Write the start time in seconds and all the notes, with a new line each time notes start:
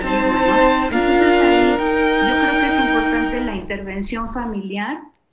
0.00 C4 D#4 C5 A5
0.91 D4 F4 A#4 F5
1.77 D#4 G5